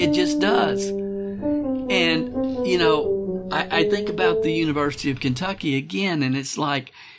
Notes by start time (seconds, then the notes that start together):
0.00 D4
0.46 G3
1.41 D4
1.63 C4
1.85 B3
2.34 C4
2.54 B3
2.80 A3
3.04 G3
3.25 F#3
3.72 G#3
4.18 A3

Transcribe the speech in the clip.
It just does. And, you know, I, I think about the University of Kentucky again and it's like,